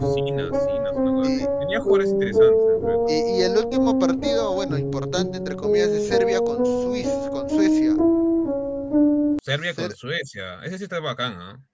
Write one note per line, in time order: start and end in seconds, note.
0.00 0.47 C#3
0.51 0.95 C#4
0.95 1.40 C4
1.40 1.84 C#4
1.84 2.31 G3
2.33 2.80 A3
2.82 3.71 A#3
3.71 4.18 C4
4.22 4.69 C#4
4.69 5.15 C#3
5.15 5.62 F#3
5.62 6.09 G#3
6.10 6.56 A#3
6.56 7.03 B3
7.03 7.50 C#4
7.50 7.96 D#4
7.98 8.45 E4
8.45 8.91 C#4
8.91 9.38 D4